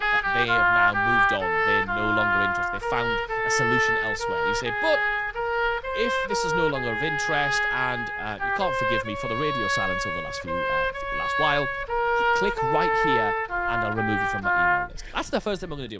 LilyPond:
\new Staff \with { instrumentName = "oboe" } { \time 4/4 \tempo 4 = 129 gis'8 g'8 f'4 g'4 a'4 | f'2 ais'4 a'4~ | a'4 ais'4 gis'4. ais'8~ | ais'8 c''4 ais'4 gis'4.~ |
gis'2 g'8 c''4 cis''8~ | cis''2~ cis''8 c''4 cis''8~ | cis''4. ais'4. a'4~ | a'4 f'4 g'4 f'4 | }